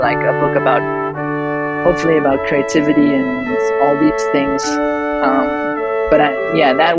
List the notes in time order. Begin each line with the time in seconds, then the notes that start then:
0.00 D3 D4 F#4 A4
0.57 E4 G4
1.13 D4 F#4 A4 D5
2.30 C#4 E4 E5
3.45 A3 A4 C#5
4.61 D4 D5 F#5
5.76 A3 C#5 E5
6.35 G4